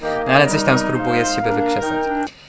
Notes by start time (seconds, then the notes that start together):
0.00 D#3 A#3 G4 D#5
0.25 G#4
0.44 G3 D#4 A#4
0.94 G#3 C5 F5
1.42 A#3 D4 A#4
1.78 D#3 D#4 G5
2.05 D4